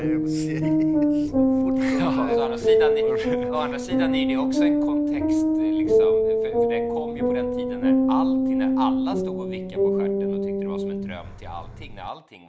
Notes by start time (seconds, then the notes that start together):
0.00 D#3
0.61 D#4
0.93 D4
1.32 C4
2.28 A#3
2.62 A3
3.24 B3
3.90 C4
4.54 D4
5.20 D#4
5.87 A3
6.52 A#3
7.19 B3
7.81 C4
9.12 F#3
9.75 G3